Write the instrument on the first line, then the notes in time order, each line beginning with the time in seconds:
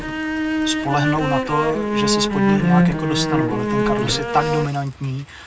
cello
0.00 D#4
0.88 D4
1.18 C4
1.46 A#3
1.73 G#3
2.30 G3
2.61 F3
2.91 D#3
3.49 G#3
4.09 A#3